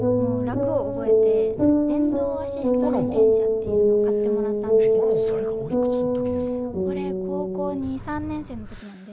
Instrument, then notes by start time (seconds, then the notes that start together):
tuba
0.00 B3
0.54 C#4
1.04 A3
1.58 D4
2.11 C#4
2.62 B3
3.14 A3
3.66 G#3
4.66 A3
5.70 B3
6.73 F#3